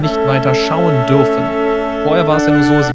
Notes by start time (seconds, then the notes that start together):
0.00 A3 C#4 A4 E5
2.28 D4 F#5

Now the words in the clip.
nicht weiter schauen dürfen. Vorher war es ja nur so, sie